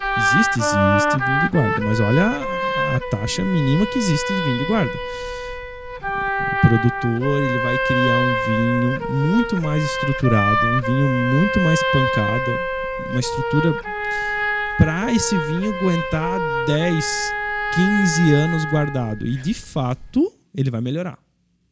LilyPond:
\new Staff \with { instrumentName = "oboe" } { \time 4/4 \tempo 4 = 100 g'4 d'4 g'8 a'8 b'4 | c''4 b'2.~ | b'2 g'2 | c''2. ais'4 |
c''4 d''4 c''2~ | c''2 ais'4 gis'4~ | gis'4 ais'4 c''4 ais'4 | gis'1 | }